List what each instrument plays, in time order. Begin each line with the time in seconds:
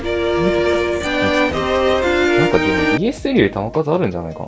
0.00 cello A#3, viola F4, violin A#4 D5
0.99 cello B3, viola D4, violin D5 G5
1.51 cello C4, viola G4, violin C5 D#5
2.01 cello D4, viola F4, violin F5
2.26 violin A#4
2.51 cello D#4, viola D#4, violin G5
2.75 viola D4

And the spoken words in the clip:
見てたよね見てた見てた。なんかでも DS3 より球数あるんじゃないかな。